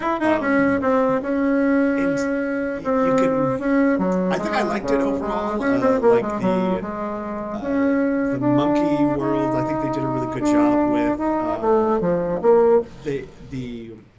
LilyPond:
\new Staff \with { instrumentName = "bassoon" } { \time 4/4 \tempo 4 = 150 e'8 dis'8 cis'4 c'4 cis'4~ | cis'2. c'4~ | c'4 cis'4 fis4 gis4 | cis4 gis4 cis'8 c'8 ais8 gis8 |
fis4 gis2 cis'4~ | cis'4 d'2 dis'4~ | dis'2 d'2 | dis'4 a4 f4 ais4 | }